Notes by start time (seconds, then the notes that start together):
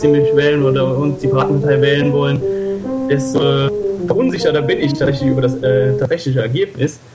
0.00 A3
0.58 G3
0.79 F#3
1.22 G3
1.60 A3
1.98 B3
2.40 G3
2.83 C4
3.40 A#3
3.60 G#3
3.80 G3
3.99 F3
4.39 A#3
4.81 D#4
5.03 C#4
5.19 C4
5.61 G#3